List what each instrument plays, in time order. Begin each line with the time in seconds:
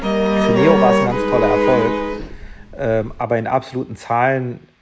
0.00 cello G3, viola A#3, violin A#4 D#5
0.54 violin C#5
1.08 cello G#3, viola D#4, violin G#4 B4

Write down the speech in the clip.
für Neo war es ein ganz toller Erfolg, ähm, aber in absoluten Zahlen